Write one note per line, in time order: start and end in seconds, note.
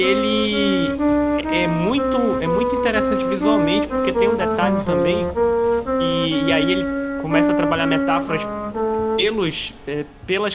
0.00 0.48 C4
0.50 0.97 C#4
0.97 1.43 D4
1.43 1.91 D#4
1.96 2.43 C4
2.43 2.91 B3
2.92 3.39 C4
3.39 3.87 D4
3.89 4.13 C4
4.13 4.37 A#3
4.38 4.59 A3
4.59 4.83 G3
4.85 5.33 F3
5.34 5.82 A#3
5.85 6.29 C4
6.29 7.25 C#4
7.28 7.75 D4
7.75 8.23 C#4
8.26 8.73 G#3
8.73 9.21 A3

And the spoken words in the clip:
ele é muito, é muito interessante visualmente, porque tem um detalhe também, e, e aí ele começa a trabalhar metáforas pelos, é, pelas